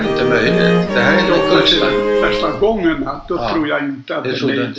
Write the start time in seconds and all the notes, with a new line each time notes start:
0.00 D#3 A#3 G4 D#5
0.44 F3 G#4
0.86 G3 D#4 A#4 C#5
1.32 D#3 G4
1.71 G#3 G#4 C5